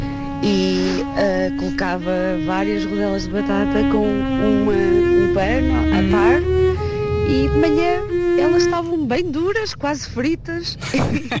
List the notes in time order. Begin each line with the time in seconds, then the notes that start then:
0.00 C#4
2.00 D#4
3.36 C#4
4.02 C4
4.70 F4
5.41 D#4
6.08 F4
6.41 F#4
6.76 G#4
8.09 F4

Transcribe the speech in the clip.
e ah, colocava várias rodelas de batata com uma, um pano a par e de manhã elas estavam bem duras, quase fritas